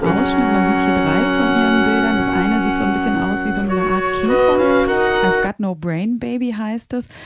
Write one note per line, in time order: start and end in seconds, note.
0.00 4.28 F#3
0.00 3.64 C#4
0.00 4.27 A#4
0.00 3.68 F#5
3.66 5.48 F#4
3.66 4.28 C#5
4.27 4.58 B3
4.27 4.86 B4
4.27 4.57 D#5
4.57 4.87 C#4
4.57 4.87 F5
4.86 5.48 D#4
4.86 5.47 A#4
4.86 5.48 F#5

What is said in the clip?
Ausschnitt, man sieht hier drei von ihren Bildern. Das eine sieht so ein bisschen aus wie so eine Art King Kong I've Got No Brain Baby heißt es.